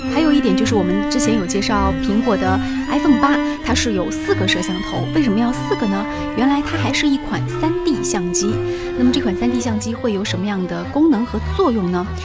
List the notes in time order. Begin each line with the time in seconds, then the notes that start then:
0.00 C4
0.71 D4
1.44 C4
2.86 D4
3.58 D#4
5.03 D4
7.48 F4